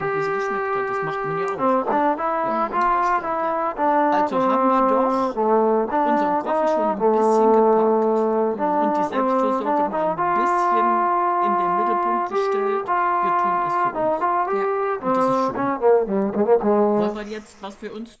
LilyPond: \new Staff \with { instrumentName = "trombone" } { \time 4/4 \tempo 4 = 112 g'2. c'8 d'8 | e'4 f'4 e'4 d'4 | c'2 a4 d'4 | dis'4 a2. |
d'4 c'4 d'8 dis'8 f'4~ | f'2. g'4 | f'2 dis'8 f'8 g'4 | c'4 cis'8 ais8 g8 gis16 ais16 gis4 | }